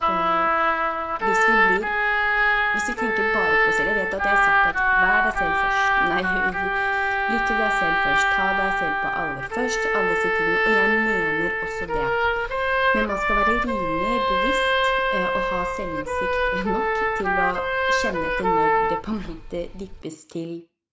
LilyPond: \new Staff \with { instrumentName = "oboe" } { \time 4/4 \tempo 4 = 101 e'2 a'4 gis'4~ | gis'4 a'2 g'4 | fis'4 g'4. fis'8 g'4~ | g'1 |
a'1 | ais'4 c''4 d''4 c''4~ | c''2. b'4 | a'4 g'8 c''4 b'8 a'4 | }